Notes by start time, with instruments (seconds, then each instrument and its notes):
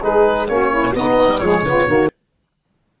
0.00 tuba G#3, trombone D#4, saxophone G#4, oboe B4
0.47 tuba A#3, trombone C#4, saxophone F#4, oboe C#5
0.70 saxophone E4
0.93 tuba B3, trombone B3, saxophone D#4, oboe D#5
1.39 tuba F3, trombone G#3, saxophone G#4, oboe C#5
1.62 tuba C#3, trombone B3, saxophone F4
1.87 tuba D#3, trombone A#3, saxophone F#4